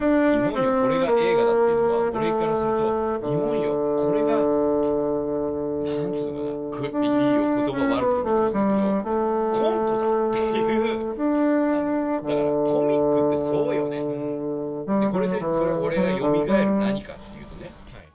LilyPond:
\new Staff \with { instrumentName = "bassoon" } { \time 4/4 \tempo 4 = 113 d'4 c'4 ais2 | a2 d2~ | d1~ | d4 d'4. cis'8 b8 a8 |
g4 a2.~ | a4 d'2 d4~ | d1 | g8 fis8 e4 fis8 d8 g4 | }